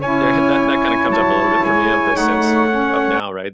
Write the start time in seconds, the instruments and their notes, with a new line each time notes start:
0.00 double bass C#4, saxophone E4, flute C#5, trumpet G#5
1.06 double bass F#3, trumpet A5
1.64 double bass G#3, trumpet G#5
2.13 double bass A3, saxophone D#4, trumpet F#5
2.70 saxophone C#4